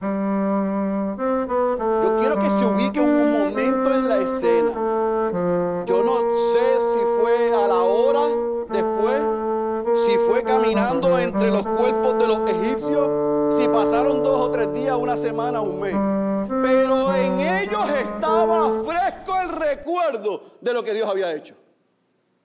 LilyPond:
\new Staff \with { instrumentName = "bassoon" } { \time 4/4 \tempo 4 = 102 g2 c'8 b8 a4 | g4 d'4 c'4. ais8 | a4 f4 ais2~ | ais2~ ais8. a4~ a16~ |
a8. ais4 a8 g16 e16 f8 g8 a16~ | a4.~ a16 d2~ d16~ | d2. g4 | c'4 fis4 gis4 a4 | }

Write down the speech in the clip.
Yo quiero que se ubique un momento en la escena. Yo no sé si fue a la hora después, si fue caminando entre los cuerpos de los egipcios, si pasaron dos o tres días, una semana, un mes pero en ellos estaba fresco el recuerdo de lo que Dios había hecho.